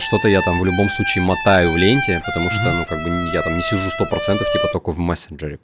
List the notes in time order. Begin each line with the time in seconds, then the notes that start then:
0.00 A5
0.64 G5
1.29 A5
1.57 G5
2.23 F5
2.87 E5
4.11 D5